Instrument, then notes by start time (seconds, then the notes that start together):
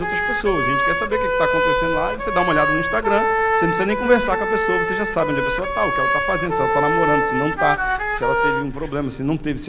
oboe
0.00 G#4
0.44 C#5
1.10 B4
2.18 C#5
3.03 A4
3.88 B4
4.30 A4
5.18 B4
5.63 C#5
6.49 A4
7.56 G4
7.77 F#4
7.98 G#4
8.21 A#4